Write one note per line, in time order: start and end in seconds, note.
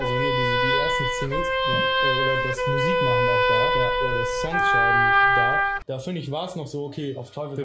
0.00 1.27 B4
1.30 2.56 C5
2.56 4.50 B4
4.50 5.79 G4